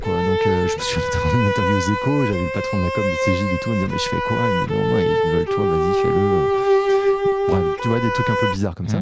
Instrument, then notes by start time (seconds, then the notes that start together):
violin
0.03 A4
0.78 B4
2.32 C5
3.89 B4
4.68 A4
5.46 G4
7.78 B4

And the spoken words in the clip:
quoi. Donc euh, je me suis notamment d'une interview aux échos, j'avais le patron de la com de Cégide et tout, on me dit mais je fais quoi? Il me dit non, non, ils veulent toi, vas-y, fais-le. Bref, tu vois, des trucs un peu bizarres comme ça.